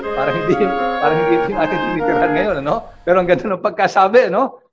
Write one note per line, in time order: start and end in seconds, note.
0.00 0.51 G#3
0.00 0.98 G#4
0.00 0.51 C5
0.00 0.51 D#5
0.51 0.75 C#4
0.51 1.49 C#5
0.51 1.00 F5
0.76 1.00 C4
1.00 1.50 A#3
1.00 1.51 A#4
1.00 1.49 G5
1.50 1.97 G#3
1.50 1.98 D#4
1.50 1.98 C5
1.50 1.99 G#5
1.97 2.46 A#3
1.97 2.48 D4
1.97 2.23 A#4
1.97 2.48 F5
2.24 2.48 G#4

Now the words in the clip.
parang hindi yung parang hindi ito yung ating tinitirahan ngayon, ano? Pero ang ganda ng pagkasabi, no?